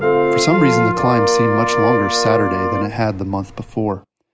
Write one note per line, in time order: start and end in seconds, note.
0.00 0.48 A3
0.00 0.48 C4
0.00 0.48 F4
0.00 0.96 F5
0.48 0.96 F3
0.48 2.91 F4
0.48 0.92 A4
0.92 2.90 A#3
0.92 2.84 A#4
0.92 2.89 D5